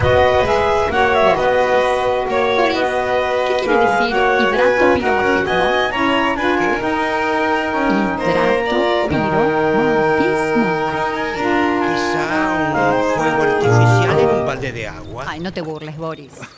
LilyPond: <<
  \new Staff \with { instrumentName = "clarinet" } { \time 4/4 \tempo 4 = 132 dis''4 e''4 fis''8 e''8 dis''4~ | dis''4 cis''4 dis''2 | f''4 fis''4 gis''4 fis''4 | gis''4 ais''4 gis''4 g''4~ |
g''2 ais''2 | g''1~ | g''8 gis''8 ais''4 gis''4 g''4 | f''8 g''16 gis''16 g''4 f''4 dis''4 | }
  \new Staff \with { instrumentName = "violin" } { \time 4/4 b'2 cis''4 b'4~ | b'4 cis''4 b'2~ | b'4 cis''4 b'4 ais'4 | dis''4 cis''4 b'8 ais'4.~ |
ais'2 c''4 d''4 | ais'1~ | ais'1 | c''4 ais'8 gis'4 g'4. | }
  \new Staff \with { instrumentName = "saxophone" } { \time 4/4 fis'4 gis'4 fis'2~ | fis'1 | gis'4 fis'4. f'8 fis'4~ | fis'4 e'4 f'4 dis'4~ |
dis'2. f'4 | dis'1~ | dis'4 f'2 dis'4~ | dis'2 d'4 ais4 | }
  \new Staff \with { instrumentName = "double bass" } { \time 4/4 b4 gis4 ais4 b4~ | b4 ais4 b2 | ais8 gis8 ais4 b8 cis'8 dis'8 cis'8 | b4 cis'4 d'4 dis'4~ |
dis'4 cis'4 ais2 | dis1 | dis'4 d'2 dis'4 | gis4 ais4 ais,4 dis4 | }
>>